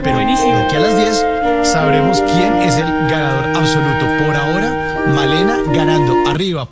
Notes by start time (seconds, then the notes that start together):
0.00 C4 D#4 C5 G5
0.37 A#3
0.73 A3 F5
1.41 A#3 D4 A#4
1.79 G#3 C4
2.12 G3 D4
2.48 F3
2.79 D#3 D#4 G5
4.95 D#4 G4
5.65 D4 F4 A#5